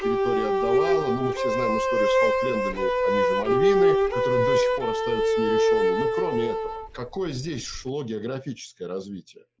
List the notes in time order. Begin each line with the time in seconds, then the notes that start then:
0.00 G4
1.35 C5
2.76 B4
3.44 G4
4.10 B4
4.80 A4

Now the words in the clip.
территории отдавала. Ну, мы все знаем историю с Фолклендами, они же Мальвины, которые до сих пор остаются нерешенной. Но кроме этого, какое здесь шло географическое развитие?